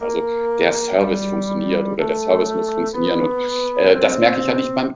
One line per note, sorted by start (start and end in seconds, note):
0.00 0.96 A#3
1.00 1.97 G3
1.97 2.92 A3
2.92 3.90 B3
3.93 4.90 C4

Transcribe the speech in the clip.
Also der Service funktioniert oder der Service muss funktionieren. Und äh, das merke ich ja nicht beim